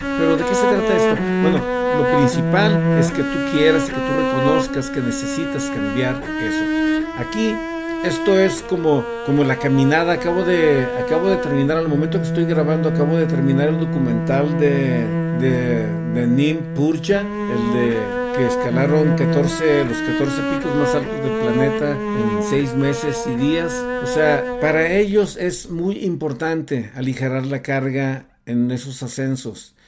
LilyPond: \new Staff \with { instrumentName = "cello" } { \time 4/4 \tempo 4 = 77 cis'8 b8 a8 fis8 b4 e4 | cis'4 c'4 cis'2 | dis'4 e'2 ais4~ | ais4 b2 e4~ |
e1~ | e2 gis4 b4 | e4 e'8 dis'8 cis'8 b8 a4 | gis4 ais4 b2 | }